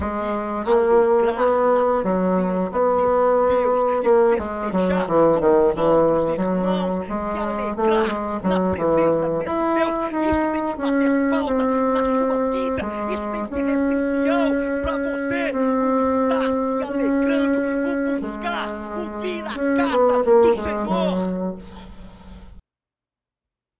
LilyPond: \new Staff \with { instrumentName = "bassoon" } { \time 4/4 \tempo 4 = 89 gis4 ais4 b4 fis4 | b2 ais8 gis8 fis8 e8 | dis8 e4 fis4 gis4 a8 | gis8 fis8 e4 e'4 dis'4 |
cis'4 c'2 gis4 | cis'2. c'4~ | c'4 cis'2 gis4~ | gis4 cis'8 b8 ais8 gis8 fis4 | }